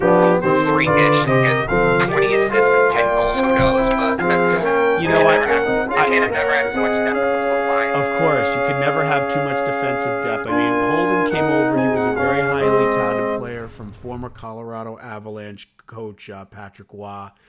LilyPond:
<<
  \new Staff \with { instrumentName = "trumpet" } { \time 4/4 \tempo 4 = 143 g'4 c''4 d''4 dis''4 | f''4 d''8 dis''8 f''4 g''4~ | g''2 f''4 g''4 | gis''4 fis''4 f''8 dis''8 fis''4~ |
fis''4 f''2.~ | f''1~ | f''4 gis''2 fis''4 | gis''8 fis''8 f''4 dis''2 | }
  \new Staff \with { instrumentName = "horn" } { \time 4/4 d'4 g'8 a'8 b'4 c''8 ais'8 | a'4 ais'4 c''4 d''4 | c''4. ais'8 gis'4 ais'4 | c''4 ais'4 gis'4 cis''4 |
dis''4 cis''2.~ | cis''1~ | cis''4 ais'2. | gis'1 | }
  \new Staff \with { instrumentName = "trombone" } { \time 4/4 b4 c'4 f'4 g'4 | c'4 g'4 f'2~ | f'4 e'4 c'4 cis'4 | dis'4 cis'8 dis'8 f'4 ais'4 |
gis'1~ | gis'1~ | gis'4 f'2 dis'4~ | dis'4 cis'4 c'2 | }
  \new Staff \with { instrumentName = "tuba" } { \time 4/4 f4 dis4 d4 c4 | f4 g4 a4 ais4 | c'2 f4 ais4 | gis4 ais8 c'8 cis'8 c'8 ais4 |
c'4 cis'2.~ | cis'1~ | cis'4 d'2 dis'4 | c'4 cis'4 gis2 | }
>>